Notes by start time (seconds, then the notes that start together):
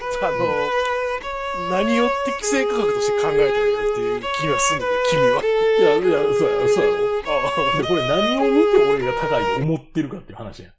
0.00 B4
1.22 C#5
2.41 G#4
4.21 C#5
4.79 B4
5.41 A4
6.02 G#4
7.24 C#5
7.82 D#5
8.39 G#4
9.01 A#4